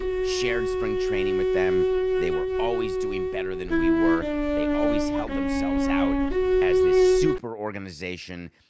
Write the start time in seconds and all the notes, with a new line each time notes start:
0.00 F#4
3.70 E4
4.21 D4
5.28 C#4
6.31 F#4